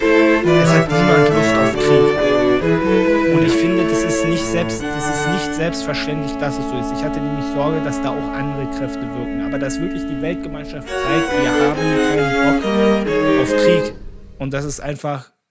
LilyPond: <<
  \new Staff \with { instrumentName = "violin" } { \time 4/4 \tempo 4 = 138 c''4 d''8 e''8 f''4 e''4 | d''2 b'2 | cis''2. fis''4~ | fis''4 e''2.~ |
e''1~ | e''1~ | e''4 fis''2 gis''8 fis''8 | f''4 dis''4 cis''4 c''4 | }
  \new Staff \with { instrumentName = "violin" } { \time 4/4 a'4 b'8 cis''8 d''4 cis''4 | a'4 gis'8 fis'8 gis'8 a'8 b'4 | a'1~ | a'1~ |
a'1~ | a'1~ | a'4 cis''4 b'8 a'8 gis'4~ | gis'4 ais'4 gis'8 g'8 gis'4 | }
  \new Staff \with { instrumentName = "viola" } { \time 4/4 e'4 f'8 g'8 a'4. g'8 | fis'4 d'4 e'2~ | e'2. d'4~ | d'4 cis'2.~ |
cis'1~ | cis'1~ | cis'4 fis'8 e'8 d'4 dis'4 | cis'4 ais4 dis'2 | }
  \new Staff \with { instrumentName = "cello" } { \time 4/4 a4 e4 d4 a,4 | d4 b,4 e8 fis8 gis8 e8 | a2 a,4 d4~ | d4 a2.~ |
a1~ | a1~ | a4 ais4 b4 c'4 | cis'4 g4 dis4 gis4 | }
>>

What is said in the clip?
es hat niemand Lust auf Krieg. Und ja. ich finde, das ist nicht selbst, das ist nicht selbstverständlich, dass es so ist. Ich hatte nämlich Sorge, dass da auch andere Kräfte wirken. Aber dass wirklich die Weltgemeinschaft zeigt, wir haben keinen Bock auf Krieg. Und das ist einfach